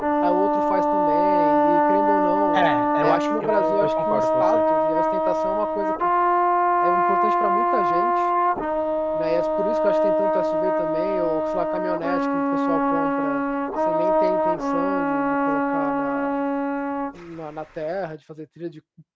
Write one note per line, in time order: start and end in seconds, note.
0.00 3.43 D4
3.44 5.99 D#4
5.99 8.56 F4
8.58 12.01 D#4
12.01 13.72 C#4
13.75 14.58 D#4
14.58 17.15 C#4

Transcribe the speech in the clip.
aí o outro faz também, e querendo ou não, É, eu é, acho aqui no eu- Brasil, eu acho que o você. status e a ostentação é uma coisa que é importante para muita gente, né? E é por isso que eu acho que tem tanto SUV também, ou sei lá, caminhonete que o pessoal compra sem nem ter a intenção de, de colocar na, na, na terra, de fazer trilha de,